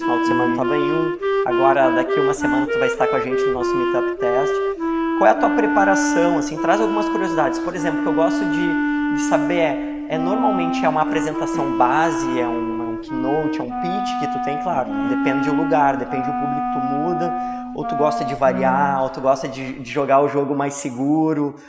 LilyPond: \new Staff \with { instrumentName = "clarinet" } { \time 4/4 \tempo 4 = 101 e'4 f'4 g'8 f'8 e'8 g'8 | d'8 ais'8 a'8 g'8 f'4 g'4 | e'4 d'2 e'4~ | e'4 d'2.~ |
d'4 c'4. d'8 e'4~ | e'2 dis'4 b4~ | b4 cis'2 b4~ | b2 ais4 fis4 | }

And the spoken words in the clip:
Final de semana estava uhum. em um, agora daqui uma semana tu vai estar com a gente no nosso Meetup Test. Qual é a tua preparação? Assim, traz algumas curiosidades. Por exemplo, que eu gosto de, de saber é, é normalmente é uma apresentação base, é um, é um keynote, é um pitch que tu tem, claro, Uhum. depende do lugar, depende do público que tu muda, ou tu gosta de variar, ou tu gosta de, de jogar o jogo mais seguro,